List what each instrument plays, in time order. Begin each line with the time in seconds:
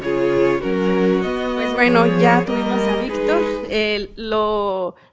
0.00 cello C#3, viola F4, violin G#4 C#5
0.60 cello F#3, viola C#4, violin F#4 A#4
1.21 cello B3, viola B3, violin D#5
1.85 cello F3, violin G#4 C#5
2.44 cello G3, viola A#3, violin A#4 D#5
3.07 cello G#3, viola D#4, violin G#4 B4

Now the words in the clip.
Pues ahí. Pues bueno, ya tuvimos a Víctor. lo,